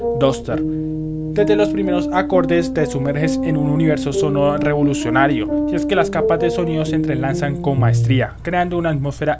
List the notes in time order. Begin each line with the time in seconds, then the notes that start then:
0.00 A#3
0.49 D#3
1.38 D#4
1.84 D4
2.31 C4
2.76 B3
3.19 C4
4.12 G3
4.56 D4
5.00 D#4
5.48 D4
5.93 G3
6.17 A3
6.37 A#3
6.84 D#3
7.29 F3
7.75 A#2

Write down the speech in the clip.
Duster. Desde los primeros acordes te sumerges en un universo sonoro revolucionario, y es que las capas de sonido se entrelazan con maestría, creando una atmósfera